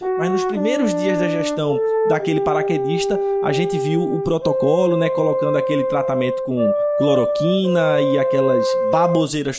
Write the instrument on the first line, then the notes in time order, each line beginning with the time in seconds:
horn
0.01 F#4
0.54 D4
1.66 A4
2.19 G4
4.41 C5
6.56 D5
7.64 C5